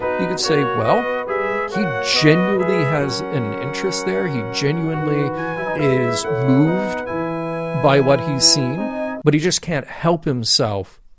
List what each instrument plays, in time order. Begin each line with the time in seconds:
0.00 tuba B3, trombone D#4, horn F#4, trumpet B4
0.42 tuba A#3, trombone F#4, trumpet C#5
0.83 tuba B3, horn B4, trumpet D#5
1.27 tuba G3, trombone G#4, trumpet E5
1.49 tuba G#3
1.70 tuba A#3, trombone F#4, horn C#5, trumpet F#5
2.12 tuba B3, horn B4, trumpet D#5
2.55 tuba G#3, trombone G#4, trumpet E5
2.98 tuba F#3, trombone C#4, horn A#4, trumpet F#5
4.92 tuba D#3, trombone F#4, horn B4
5.34 tuba E3, trumpet G#5
5.56 tuba F#3, trombone E4
5.67 trombone D#4
5.78 tuba G#3, trombone E4, trumpet E5
6.23 tuba A3, horn C#5, trumpet F#5
6.64 tuba B3, trombone D#4, horn B4
7.05 tuba E3, trombone E4, trumpet G#5
8.38 tuba E4
8.76 tuba C4, trombone D#4
8.82 horn D#5